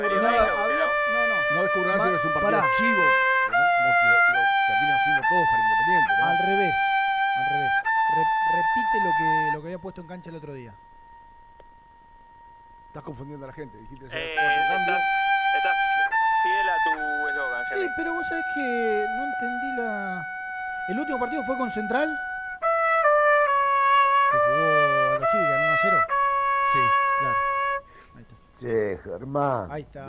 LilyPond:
\new Staff \with { instrumentName = "trumpet" } { \time 4/4 \tempo 4 = 69 d''2. c''4 | f''4 g''4 a''4 g''4~ | g''4 a''2 ais''4~ | ais''1~ |
ais''8 g''2 a''4 fis''8~ | fis''1~ | fis''2 e''8 d''8 cis''4 | d''4 e''4 cis''2 | }